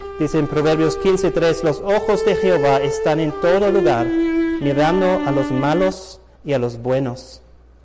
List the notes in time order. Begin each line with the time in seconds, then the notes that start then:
0.00 G4
1.97 A4
3.29 G4
3.66 F4
3.97 E4
4.61 D4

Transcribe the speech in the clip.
Dice en Proverbios 15:3, los ojos de Jehová están en todo lugar, mirando a los malos y a los buenos.